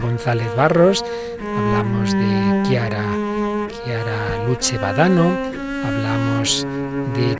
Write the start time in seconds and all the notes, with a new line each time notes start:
0.00 A#3
1.40 G#3
1.85 G3
2.78 G#3
3.69 A#3
4.60 C4
5.55 C#4
6.45 C#3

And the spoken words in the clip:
González Barros, hablamos de Chiara, Chiara Luce Badano, hablamos de